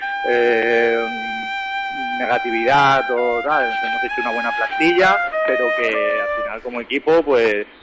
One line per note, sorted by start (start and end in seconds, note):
0.00 3.16 G5
3.16 3.47 F5
3.50 4.09 G5
4.09 4.69 G#5
4.70 5.00 G5
5.00 5.30 F5
5.31 5.92 D#5
5.93 6.53 D5